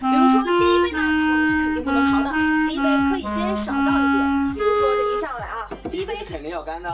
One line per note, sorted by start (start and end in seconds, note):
0.01 0.44 C4
0.44 0.89 F4
0.90 1.81 D#4
1.82 2.28 C#4
2.29 2.73 D#4
2.73 3.18 C#4
3.20 3.65 G#3
3.68 4.55 C#4
4.55 5.24 G#4